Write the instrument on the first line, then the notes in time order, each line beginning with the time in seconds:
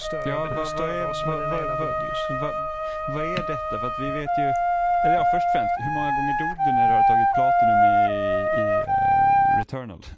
flute
0.00 D#5
4.24 F5
5.76 G#5
6.57 G5
7.33 F5
8.07 D#5
8.86 G5